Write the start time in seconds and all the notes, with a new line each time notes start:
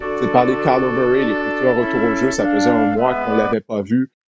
0.00 D3 F#4 A4 D5
1.18 D4
1.75 C#4 E4 E5
2.36 D4 F5
2.94 G#3 B3 B4 E5
3.27 D5